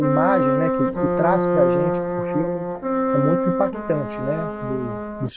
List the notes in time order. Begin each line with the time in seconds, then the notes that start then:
0.00 C4
0.94 F3
2.81 C4
3.71 G#3